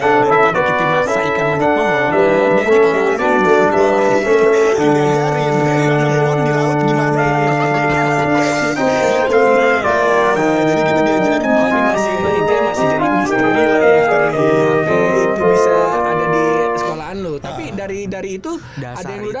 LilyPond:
<<
  \new Staff \with { instrumentName = "trumpet" } { \time 4/4 \tempo 4 = 113 fis''8 e''8 d''4 e''4 fis''4 | e''2 d''4 e''4~ | e''4 fis''2.~ | fis''4. f''2~ f''8~ |
f''8 g''4 f''4 d''4 g''8~ | g''4. gis''4 ais''4.~ | ais''8 gis''8 g''4 f''4 dis''4~ | dis''2 d''2 | }
  \new Staff \with { instrumentName = "horn" } { \time 4/4 a'4 b'4 a'2 | b'4 a'8 g'8 fis'4 b'4 | a'1~ | a'1~ |
a'8 c''2 ais'4.~ | ais'4. dis''4. d''16 dis''16 d''8 | dis''8 f''8 ais'8 dis''4 d''8 ais'4 | a'8 ais'8 c''4 ais'2 | }
  \new Staff \with { instrumentName = "trombone" } { \time 4/4 d'8 e'8 fis'4 e'4 d'4~ | d'4 cis'4 d'2 | cis'4 d'2.~ | d'1~ |
d'8 dis'4 c'4 f'4 dis'8~ | dis'2 f'8 g'4 gis'8 | g'8 f'8 g'16 gis'16 ais'4 gis'8 g'4 | c'4 f'2. | }
  \new Staff \with { instrumentName = "tuba" } { \time 4/4 d'8 cis'8 b4 cis'4 d'4 | g4 a4 b8 a8 g4 | a4 d2.~ | d2.~ d8 d'8~ |
d'8 c'8 ais8 a4 ais4 dis8~ | dis8 dis'8 d'8 c'4 g8 gis8 ais8 | c'8 d'8 dis'4 ais4 dis4 | f8 g8 a4 ais2 | }
>>